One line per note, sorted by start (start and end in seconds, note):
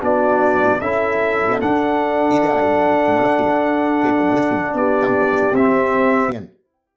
0.00 0.80 B3
0.00 0.79 D4
0.00 0.79 F#4
0.00 0.80 D5
0.80 1.60 C#4
0.80 1.59 E4
0.80 4.76 A4
0.80 1.59 E5
1.59 5.54 D4
1.59 4.74 D4
1.59 4.76 F#5
4.74 5.52 B3
4.74 6.32 G4
4.74 5.55 D5
5.52 6.31 C4
5.52 6.32 C4
5.52 6.32 E5